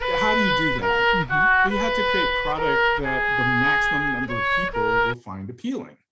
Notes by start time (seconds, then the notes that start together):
0.00 B4
0.81 A#4
1.29 F#4
1.69 B4
2.57 A#4
3.04 G#4
4.28 C#5
4.73 A#4